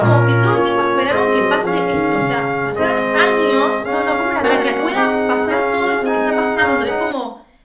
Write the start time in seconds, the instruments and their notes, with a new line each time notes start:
0.00 tuba A#2, trombone C#4, horn F4, trumpet A#4
0.52 tuba A#3, trumpet C#5
1.08 tuba G#3, trombone C4, horn G#4, trumpet D#5
1.38 tuba F#3
1.62 tuba F3, trombone C#4, trumpet F5
1.93 tuba D#3
2.19 tuba C#3
2.75 tuba G#3, trombone C4, trumpet D#5
3.83 tuba C#4, trombone C#4, trumpet F5
4.40 tuba A#3, horn F#4, trumpet F#5
4.93 tuba C4, trombone D#4, horn G#4
5.47 tuba C#4, trombone C#4, trumpet F5
6.01 tuba C4, trombone D#4, trumpet G#5
6.32 trumpet F#5
6.57 trombone C#4, tuba C#4, trumpet F5
6.87 trombone D#4, trumpet F#5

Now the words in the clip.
como que todo el tiempo esperaron que pase esto. O sea, pasaron años No, no, ¿cómo la para que la pueda pasar todo esto que está pasando. Es como